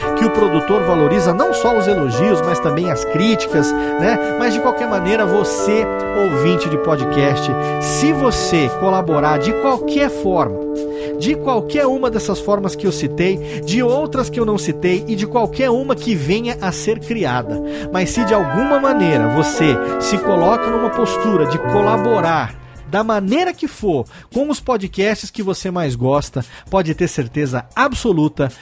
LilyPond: <<
  \new Staff \with { instrumentName = "trumpet" } { \time 4/4 \tempo 4 = 86 d''2 fis''4 d''4 | e''4 fis''2. | e''4. d''2~ d''8~ | d''4 e''4 fis''2~ |
fis''1~ | fis''1~ | fis''2 a''8 g''8 fis''4~ | fis''8 e''8 d''4 cis''8. b'4~ b'16 | }
  \new Staff \with { instrumentName = "horn" } { \time 4/4 a'4 b'4 cis''4 b'4 | a'2. b'4~ | b'4 a'2.~ | a'1~ |
a'1~ | a'1~ | a'1 | fis'4. gis'8 ais'4 fis'4 | }
  \new Staff \with { instrumentName = "trombone" } { \time 4/4 fis'1 | e'4 d'2.~ | d'4 cis'4 fis'2~ | fis'4 cis'4 d'2~ |
d'1~ | d'1~ | d'2 e'4 d'4 | cis'4 d'8 e'4. d'4 | }
  \new Staff \with { instrumentName = "tuba" } { \time 4/4 d'4 b4 ais4 b4 | cis'4 d'4. cis'8 b8 a8 | g4 a4 d2 | fis4 a4 d'2 |
d1~ | d1~ | d4 d'4 cis'4 d'4 | ais4 b4 fis4 b,4 | }
>>